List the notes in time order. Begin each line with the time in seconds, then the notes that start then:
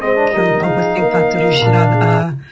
0.00 G#3 C4 C5 D#5
0.15 D4
0.32 G3 D#4 A#4
0.62 F3 G#4 F5
0.97 A#3 A#4
1.60 A#2 D4
1.91 G#4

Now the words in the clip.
che un po' questo impatto riuscirà a,